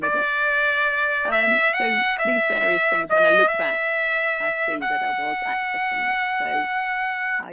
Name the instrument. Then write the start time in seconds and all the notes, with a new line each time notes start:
trumpet
0.02 D5
1.31 E5
1.73 F#5
2.18 E5
3.09 D#5
3.48 E5
4.80 F#5